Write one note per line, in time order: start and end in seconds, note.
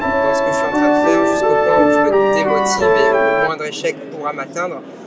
0.00 0.72 C#4
0.00 0.70 E4
0.00 0.71 C#5
0.00 2.10 A5
0.71 1.03 D4
0.71 1.03 F#4
0.71 2.77 D5
1.03 1.38 E4
1.03 1.38 G4
1.39 1.74 F#4
1.39 2.11 A4
1.76 2.07 D4
2.07 2.77 G3
2.07 2.44 G4
2.07 2.46 A#5
2.44 2.79 F#4
2.44 2.80 B5
2.77 3.49 A3
2.77 3.49 E4
2.77 3.47 C#5
2.77 3.13 A5
3.13 3.48 G5